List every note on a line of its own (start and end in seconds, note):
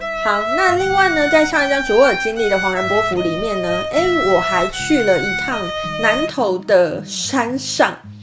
0.00 0.76 E5
0.76 1.53 F#5
1.53 2.32 G5
2.36 2.75 F#5
2.75 3.14 E5
3.16 3.93 D#5
3.93 4.72 E5
4.72 5.51 F#5
5.51 6.30 D#5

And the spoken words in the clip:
好，那另外呢，在上一张卓尔经历的黄人波符里面呢，哎，我还去了一趟南投的山上。